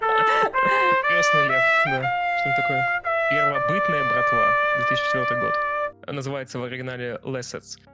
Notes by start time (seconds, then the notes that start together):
0.01 A4
0.53 C5
1.02 D5
1.49 E5
1.86 G5
2.01 F5
3.04 E5
3.53 D5